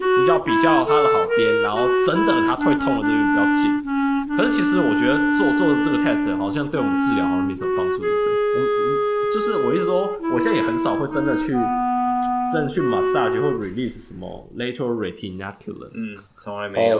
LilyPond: \new Staff \with { instrumentName = "clarinet" } { \time 4/4 \tempo 4 = 141 fis'4 e'4 a'4 ais'4 | fis'4 e'4 d'8 cis'8 d'4~ | d'4 cis'4 d'2~ | d'2.~ d'8. cis'16~ |
cis'4.~ cis'16 fis'4 gis'4~ gis'16~ | gis'1 | e'2 dis'4 b4~ | b2 fis'2 | }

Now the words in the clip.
你就要比较它的好边，然后真的它退痛的这边比较紧。可是其实我觉得做做的这个 test 好像对我们治疗好像没什么帮助，对不对？我们就是我一直说，我现在也很少会真的去 真的去 massage 或 release 什么 lateral retinaculum，嗯，从来没有。